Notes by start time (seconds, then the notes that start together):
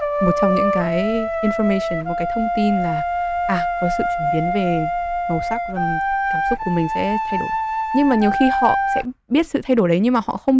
0.00 D5
0.80 E5
2.04 F5
5.74 G5
6.58 A5
8.20 G5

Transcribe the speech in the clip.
một trong những cái information một cái thông tin là à có sự chuyển biến về màu sắc và cảm xúc của mình sẽ thay đổi. Nhưng mà nhiều khi họ sẽ biết sự thay đổi đấy nhưng mà họ không